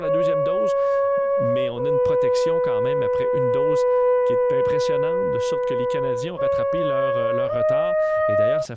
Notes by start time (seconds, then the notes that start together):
0.00 C#5
1.76 B4
6.36 C#5
7.48 D#5